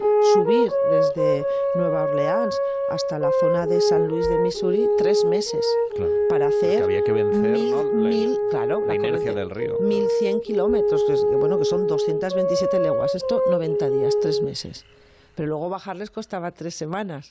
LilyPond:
\new Staff \with { instrumentName = "horn" } { \time 4/4 \tempo 4 = 132 gis'4 ais'8 cis''4 c''8 cis''4~ | cis''2. c''4 | gis'4 ais'4 gis'2 | ais'4 gis'2.~ |
gis'1~ | gis'4 ais'2 gis'4~ | gis'2. cis''4~ | cis''4 c''4 gis'2 | }